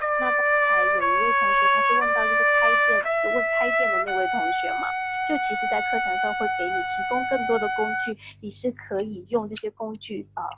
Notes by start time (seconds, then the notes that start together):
0.00 D5
1.00 C#5
2.01 D5
3.04 E5
4.06 F#5